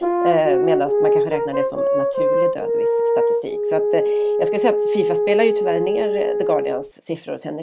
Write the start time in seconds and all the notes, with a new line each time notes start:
0.01 F4
0.44 F#4
0.85 G#4
1.29 A#4
1.51 C5
1.73 C#5
2.14 C5
2.58 A#4
3.46 G#4